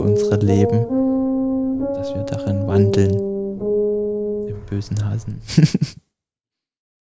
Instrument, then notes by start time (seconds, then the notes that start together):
tuba
0.00 G#3
0.47 A#3
0.89 C4
1.79 C#4
2.69 G3
3.59 G#3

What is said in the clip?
unsere Leben, dass wir darin wandeln. Im bösen Hasen.